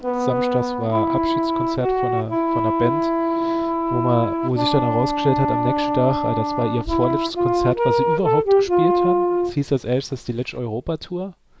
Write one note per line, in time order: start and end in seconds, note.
0.00 0.88 B3
0.88 1.78 E4
1.78 2.23 F#4
2.25 4.50 E4
4.51 6.85 D4
6.85 7.30 E4
7.31 7.74 F4
7.74 8.19 A#4
8.21 8.43 A4
8.43 8.65 G4
8.65 9.55 F4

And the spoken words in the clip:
Samstags war Abschiedskonzert von einer, von einer Band, wo man, wo sich dann herausgestellt hat am nächsten Tag, äh, das war ihr vorletztes Konzert, was sie überhaupt gespielt haben. Es hieß als erstes die letzte Europa-Tour,